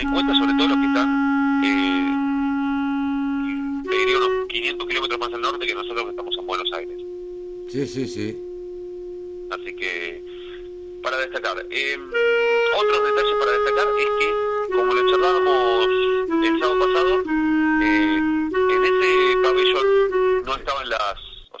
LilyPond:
\new Staff \with { instrumentName = "clarinet" } { \time 4/4 \tempo 4 = 94 cis'1~ | cis'2 fis'4 f'4~ | f'1~ | f'1~ |
f'2. ais'4 | gis'2. fis'4~ | fis'4. e'8 fis'4 dis'4~ | dis'4 fis'2 g'8 fis'8 | }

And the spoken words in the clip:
en cuenta, sobre todo los que están, eh, te diría, unos 500 kilómetros más al norte que nosotros que estamos en Buenos Aires. Sí, sí, sí. Así que, para destacar. Em, otros detalles para destacar es que, como lo charlábamos el sábado pasado, eh, en ese pabellón no estaban las, o